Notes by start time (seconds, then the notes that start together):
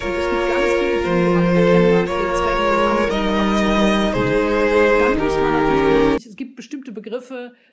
0.00 A#3 F4 A#4 C#5
1.03 F3 C5
1.54 A4
2.06 A#3 A#4 C#5
2.56 G#3
3.09 G3 D#4 D#5
4.12 G#3 G#4 C5
5.17 D#3 G4 A#4
5.68 C#4